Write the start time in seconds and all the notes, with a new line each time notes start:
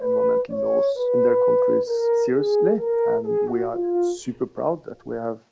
0.00 B4
0.49 C#5
0.95 B4
1.86 A#4
2.32 G#4
2.78 A#4
3.24 G#4
3.47 F#4
3.73 F4